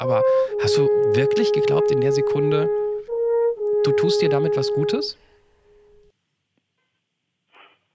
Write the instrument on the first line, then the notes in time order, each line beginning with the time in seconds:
horn
0.00 C5
0.48 G#4
3.07 A#4
3.57 G#4